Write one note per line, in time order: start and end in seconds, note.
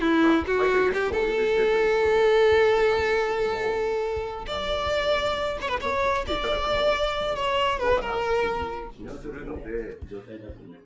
0.00 0.44 E4
0.46 0.91 F#4
0.93 1.12 G4
1.12 4.45 A4
4.46 5.58 D5
5.61 5.68 C#5
5.68 5.79 B4
5.80 6.25 C#5
6.26 7.35 D5
7.35 7.79 C#5
7.79 8.01 B4
8.01 8.90 A#4